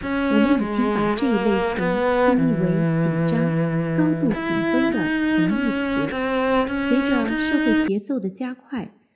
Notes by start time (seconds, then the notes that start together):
0.02 C#4
0.59 G#3
1.17 A#3
1.78 B3
2.37 E3
4.34 E4
4.93 D#4
5.49 C#4
6.11 C4
6.67 C#4
7.28 D#4